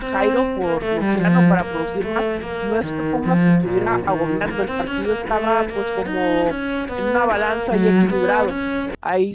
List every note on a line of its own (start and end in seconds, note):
0.00 0.61 C4
0.62 0.81 A#3
0.81 1.00 A3
1.00 1.18 G3
1.18 1.59 F3
1.60 2.00 A#3
2.03 2.41 A3
2.41 2.81 A#3
2.82 3.22 D#3
3.25 3.64 F3
3.64 4.04 A#2
4.05 4.45 D#3
4.50 4.67 A#3
4.67 4.87 C4
4.87 5.04 C#4
5.04 5.24 A#3
5.29 5.69 A3
5.69 6.06 A#3
6.06 6.46 D#4
6.49 6.88 C#4
6.88 7.29 B3
7.32 7.70 A#3
7.70 8.10 F#3
8.10 8.48 B3
8.48 8.89 C#4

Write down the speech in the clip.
Jairo por Luciano para producir más. No es que Pumas estuviera agobiando, el partido estaba pues como en una balanza y equilibrado. Ahí